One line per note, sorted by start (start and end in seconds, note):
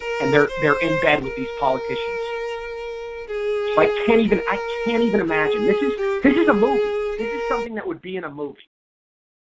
0.00 0.47 A#4
0.48 1.21 C5
1.22 3.27 A#4
3.27 4.24 G#4
4.27 5.24 A#4
5.27 5.98 G#4
5.98 6.22 G4
6.23 7.18 G#4
7.18 7.67 A#4